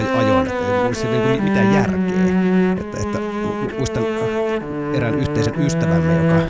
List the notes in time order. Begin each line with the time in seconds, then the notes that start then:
0.00 C4
0.46 B3
0.94 A3
1.38 G3
1.85 F#3
2.77 G#3
3.70 A3
4.61 D3
5.55 E3